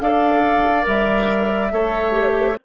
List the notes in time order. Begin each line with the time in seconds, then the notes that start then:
0.00 D4 A4 D5 F5
0.82 G3 A#4 E5
1.71 A3 A4 C#5
2.11 G4